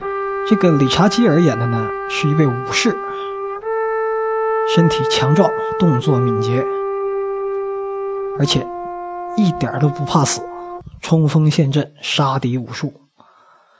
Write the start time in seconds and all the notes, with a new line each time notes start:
0.00 G4
3.61 A4
6.03 G4
8.42 F4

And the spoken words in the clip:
这个理查基尔演的呢，是一位武士，身体强壮，动作敏捷，而且一点都不怕死，冲锋陷阵，杀敌无数。